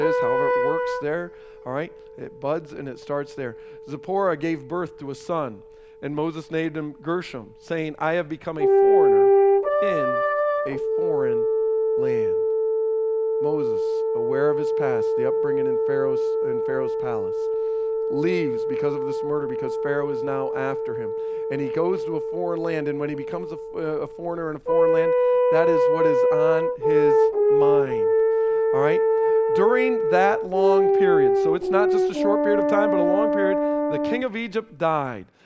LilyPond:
\new Staff \with { instrumentName = "horn" } { \time 4/4 \tempo 4 = 56 b'4 a'2.~ | a'1 | g'4 d''4 a'2~ | a'1~ |
a'1~ | a'2. b'4~ | b'4 a'8 gis'8 a'2~ | a'8 g'4 fis'8 d'2 | }